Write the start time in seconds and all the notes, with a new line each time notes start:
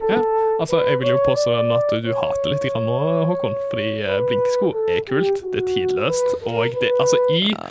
0.00 A4
0.68 B4
1.01 C#5
1.34 D5
2.03 C#5
4.05 B4
4.72 A4
5.07 G4
5.42 F#4
6.05 B4
6.41 A#4
6.72 B4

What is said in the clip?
ja. Altså, Jeg vil jo påstå at du hater litt grann nå, Håkon. Fordi eh, blinkesko er kult, det er tidløst. Og det, altså, i,